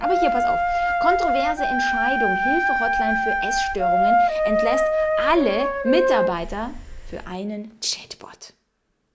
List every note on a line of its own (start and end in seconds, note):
0.00 1.55 F5
1.56 3.76 G5
3.78 4.28 F5
4.28 5.32 D#5
5.33 5.84 C#5
5.84 6.36 C5